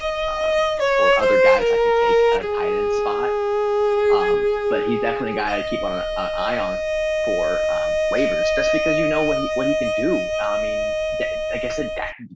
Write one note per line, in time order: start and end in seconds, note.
0.00 0.79 D#5
0.79 1.20 C#5
1.20 1.59 C5
1.59 2.40 A#4
2.41 5.45 G#4
5.47 12.13 D#5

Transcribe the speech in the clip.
um, or other guys I can take at a tight end spot. Um, but he's definitely a guy I keep on an eye on for um, waivers just because you know what he, what he can do. I mean, like I said, Dak